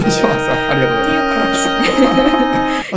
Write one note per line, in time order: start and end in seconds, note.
0.00 0.93 D#4
0.00 1.88 A#4
0.00 2.82 D#5
0.00 1.88 G5
0.93 1.86 C#4
1.88 2.82 C4
1.88 2.82 D#4
1.88 2.82 G#5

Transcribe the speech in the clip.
話はさありがとうごっていざいう好奇心。ます。